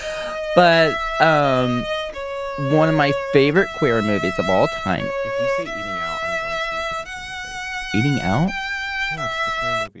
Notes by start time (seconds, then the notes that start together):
0.00 D#5
0.71 E5
1.41 D#5
2.13 C#5
3.55 E5
4.98 C#5
5.65 E5
7.05 F#5
8.47 G5
9.17 E5